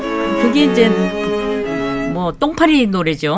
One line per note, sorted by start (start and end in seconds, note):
0.00 0.30 A3
0.00 1.36 C#4
0.00 0.56 E4
0.00 0.54 C#5
0.30 0.56 G#3
0.56 1.09 F#3
0.56 1.09 A4
0.56 1.63 D#5
1.09 1.63 G#3
1.09 2.16 G#4
1.38 1.63 C4
1.63 2.19 C#3
1.63 2.16 C#4
1.63 2.18 E5